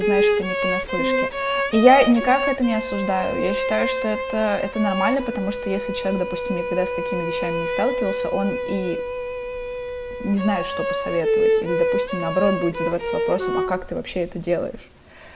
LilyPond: \new Staff \with { instrumentName = "violin" } { \time 4/4 \tempo 4 = 139 gis'4 cis''4 c''4 cis''4 | dis''4 cis''4 c''2~ | c''2. cis''4 | b'1~ |
b'1~ | b'1 | cis''2 a'4 b'4 | cis''4. b'8 ais'4 fis'4 | }